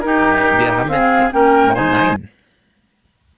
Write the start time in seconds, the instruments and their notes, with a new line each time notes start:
0.00 clarinet D#4, bassoon D#4, oboe G4, flute A#4
0.87 bassoon C4, clarinet C4, oboe G#4, flute F5
1.31 bassoon A#3, clarinet C#4, oboe A#4, flute G5
1.73 bassoon G#3, clarinet D#4, oboe C5, flute G#5